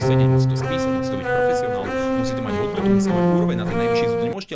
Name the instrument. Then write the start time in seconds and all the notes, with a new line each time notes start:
double bass
0.01 C3
0.64 C4
1.23 B3
1.86 C4
2.47 G#3
2.79 G3
3.08 F3
3.71 A#3